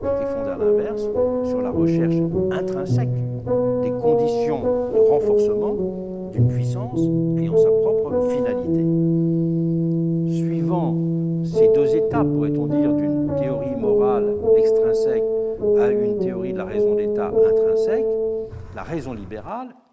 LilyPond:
\new Staff \with { instrumentName = "tuba" } { \time 4/4 \tempo 4 = 104 cis'4 gis4 b4 e4 | fis4 b,4 b4 ais4 | b8 a8 gis4 fis4 b,4 | e4 a4 b4 e4~ |
e1 | a4 d4 d'4 cis'4 | gis4 a2 gis4 | fis4 gis4 a2 | }